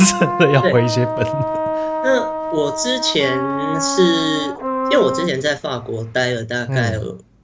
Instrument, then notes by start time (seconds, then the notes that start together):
trombone
0.00 F4
0.73 D#4
3.18 C#4
4.60 C4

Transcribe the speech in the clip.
真的要回一些本。那我之前是因为我之前在法国待了大概、嗯。